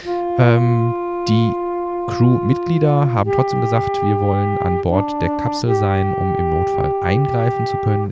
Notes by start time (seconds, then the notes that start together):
0.00 F4
3.22 G4
4.85 D4
5.64 G4